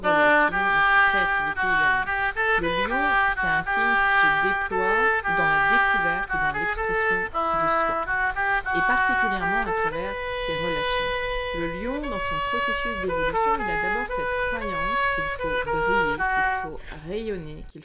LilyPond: \new Staff \with { instrumentName = "oboe" } { \time 4/4 \tempo 4 = 115 d'4 g'2 fis'4 | g'8 a'8 b'8 g'4 fis'8 g'4~ | g'4 a'4 g'2 | fis'8 gis'8 a'4 e'4. fis'8 |
g'8 fis'4. g'8 a'8 b'4~ | b'2. cis''4~ | cis''4 b'8 a'8 gis'4 b'4 | cis''4. b'8 ais'4 fis'4 | }